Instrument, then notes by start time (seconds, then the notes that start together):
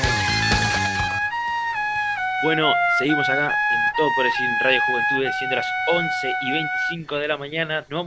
trumpet
0.00 G#5
1.31 A#5
1.74 G#5
2.17 F#5
2.61 F5
3.08 F#5
3.48 G#5
3.93 A#5
4.34 G#5
5.24 F#5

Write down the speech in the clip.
Bueno, seguimos acá en Todo por decir en Radio Juventudes, siendo las 11 y 25 de la mañana. Nos